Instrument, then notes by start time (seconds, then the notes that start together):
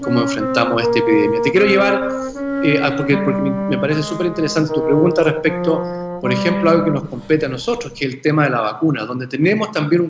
bassoon
0.00 C#4
0.37 C4
0.80 A#3
1.54 C4
2.33 C#4
3.10 G3
3.87 G#3
4.66 D#3
5.44 F3
6.22 G3